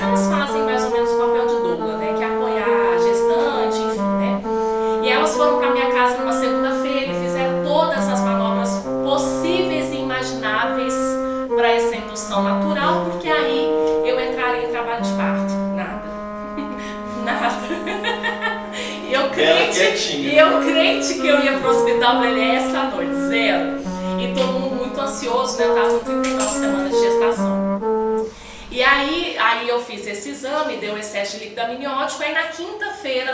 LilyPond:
\new Staff \with { instrumentName = "bassoon" } { \time 4/4 \tempo 4 = 68 g8 a8 ais4 a4 ais4 | a8 g8 a4 b4 c'4 | f4 g4 c2 | c'4 ais8 gis8 g8 f8 dis4~ |
dis4 g4 gis2~ | gis2. cis'4 | c'8 ais8 c'4 cis'4 fis4 | gis4 ais8 c'8 cis'8 ais8 g8 a8 | }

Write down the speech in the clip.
elas fazem mais ou menos o papel de doula, né, que é apoiar a gestante, enfim, né. E elas foram para minha casa numa segunda-feira e fizeram todas as manobras possíveis e imagináveis para essa indução natural, porque aí eu entraria em trabalho de parto. Nada. Nada. e eu crente, e eu crente que eu ia pro hospital, falei, é essa noite, zero. E todo mundo muito ansioso, né? Eu tava com 39 semanas de gestação. E aí, aí eu fiz esse exame, deu excesso de líquido amniótico, aí na quinta-feira,